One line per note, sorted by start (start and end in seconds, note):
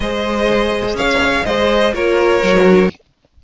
0.00 0.94 G#3
0.00 1.93 G#4
0.00 0.96 C5
0.00 0.96 D#5
0.94 1.42 C#4
0.94 1.44 C#5
0.94 1.45 F5
1.44 1.93 G#3
1.44 1.93 C5
1.44 1.94 D#5
1.93 2.42 A#3
1.93 2.42 F4
1.93 2.90 A#4
1.93 2.90 C#5
2.43 2.90 F#3
2.43 2.90 F#4